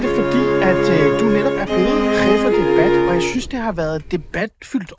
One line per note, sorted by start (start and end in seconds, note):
0.00 1.69 C#3
0.00 1.67 G#3
0.00 1.66 F4
0.00 1.66 C#5
1.66 2.52 G#3
1.66 2.50 C4
1.66 3.33 G#4
1.66 2.49 D#5
2.50 3.36 C#3
2.50 3.33 F4
2.50 3.34 A#4